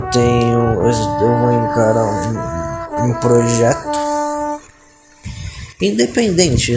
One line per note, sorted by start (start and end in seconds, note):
0.00 0.77 F#4
0.81 2.33 D4
2.33 2.89 E4
2.89 3.08 D4
3.10 3.83 E4
3.83 4.60 D4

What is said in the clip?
tenho. Eu vou encarar um, um projeto independente,